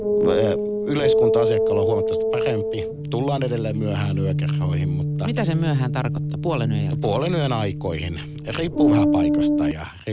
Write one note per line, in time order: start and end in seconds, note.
0.00 0.97 G#3
0.99 2.90 A3
2.90 8.71 D3
8.75 9.71 D4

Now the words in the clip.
Yleiskunta-asiakkaalla on huomattavasti parempi tullaan edelleen myöhään yökerhoihin, mutta... Mitä se myöhään tarkoittaa? Puolen yön Puolen yön aikoihin. Riippuu vähän paikasta ja